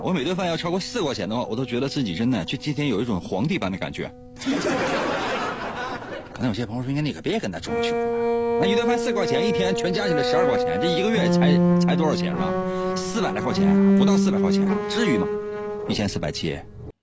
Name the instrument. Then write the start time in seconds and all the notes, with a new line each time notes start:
double bass
0.00 B3
7.67 A#3
10.01 B3
11.14 F3
12.36 F#3
13.55 G3
14.70 G#3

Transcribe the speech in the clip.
我每顿饭要超过四块钱的话，我都觉得自己真的就今天有一种皇帝般的感觉。可能有些朋友说：“你可别跟他装穷了。”那一顿饭四块钱，一天全加起来十二块钱，这一个月才才多少钱呢？四百来块钱，不到四百块钱，至于吗？一千四百七，